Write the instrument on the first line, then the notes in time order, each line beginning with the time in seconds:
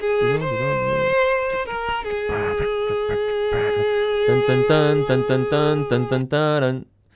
violin
0.00 G#4
0.40 C5
1.65 A#4
2.04 G#4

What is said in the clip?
噔噔噔噔噔。噔噔噔噔噔噔噔噔噔噔